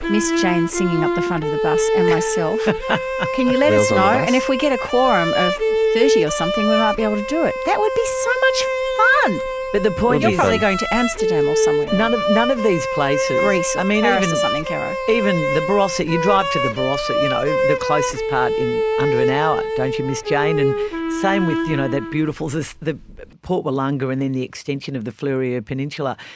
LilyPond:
\new Staff \with { instrumentName = "violin" } { \time 4/4 \tempo 4 = 86 e'4 f'4 a'2 | c''2. d''4 | a'4 d''4 c''2~ | c''2. e''4 |
a'4 d''4 c''2 | d''4 c''2 b'8 cis''8 | d''4 c''8 b'8 a'2~ | a'4 gis'4 e'2 | }